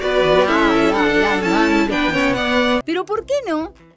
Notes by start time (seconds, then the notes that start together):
0.00 B3 F#4 B4 D5
0.46 C#4 E4 A4 E5
0.95 D4 F#5
1.40 C#4 E4 A5
1.88 B3 D4 B4 G5
2.12 C#4 C#5
2.33 B3 D5 F#5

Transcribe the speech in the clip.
Y bla, bla, bla, nos daban mil excusas. Pero ¿por qué no?